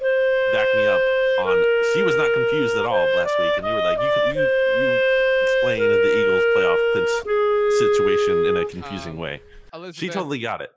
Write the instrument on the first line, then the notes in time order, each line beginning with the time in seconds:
clarinet
0.00 C5
1.44 A#4
2.89 C5
3.24 D5
3.61 D#5
3.97 D5
4.35 C5
5.77 A#4
7.25 G#4